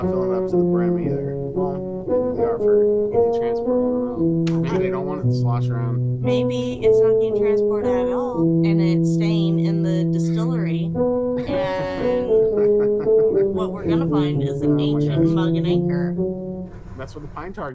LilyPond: \new Staff \with { instrumentName = "tuba" } { \time 4/4 \tempo 4 = 115 fis4 f4 cis4 fis4 | b8 ais8 gis4 ais4 b4 | e4 fis4 b,2 | b4 a4 gis4 b4 |
e1~ | e4 b4 cis'4 b8 a8 | gis4 a8 g8 fis8 e8 d8 cis8 | d4 e4 f4 fis4 | }